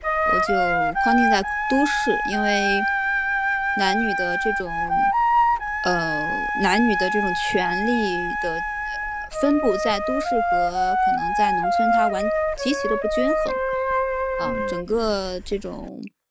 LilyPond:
\new Staff \with { instrumentName = "flute" } { \time 4/4 \tempo 4 = 129 dis''4 f''4 g''4 gis''4~ | gis''4 g''2.~ | g''2 gis''8 g''8 ais''4 | gis''1~ |
gis''1 | dis''2 f''4 fis''4 | gis''4 f''4 dis''4 cis''4 | dis''4 c''2. | }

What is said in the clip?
我就框定在都市，因为男女的这种呃男女的这种权利的。分布在都市和可能在农村，它完极其的不均衡，啊，整个这种